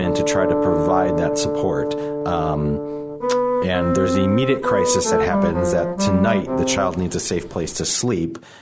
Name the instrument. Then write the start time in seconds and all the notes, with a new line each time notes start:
bassoon
0.00 D3
3.19 B3
3.71 C4
4.61 B3
5.03 A3
5.30 G3
5.52 F3
5.96 G3
6.45 C3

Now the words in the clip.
in to try to provide that support. Um, and there's the immediate crisis that happens that tonight the child needs a safe place to sleep.